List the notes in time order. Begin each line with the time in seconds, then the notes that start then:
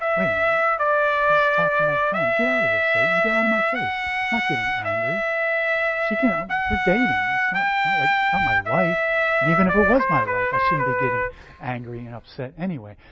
0.00 E5
0.78 D5
2.13 E5
3.75 F#5
4.84 E5
6.49 F#5
7.54 G5
8.65 E5
9.68 D5
9.99 C5
10.26 B4
10.52 C5
10.78 B4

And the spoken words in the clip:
wait a minute She's just talking to my friend. Get out of here, Satan. Get out of my face. I'm not getting angry. She can. We're dating. It's not not like it's not my wife. And even if it was my wife, I shouldn't be getting angry and upset anyway.